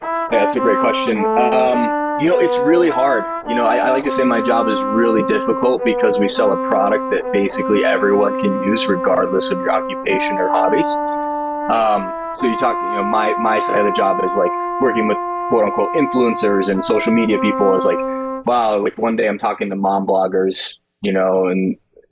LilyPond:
\new Staff \with { instrumentName = "trombone" } { \time 4/4 \tempo 4 = 104 e'8 d'8 c'4 a4 d'4 | b4 e'4 d'4 c'4~ | c'2 b4 c'4~ | c'8 b8 c'2.~ |
c'4. d'2~ d'8~ | d'8 e'4 f'2~ f'8~ | f'1~ | f'4 e'4 c'2 | }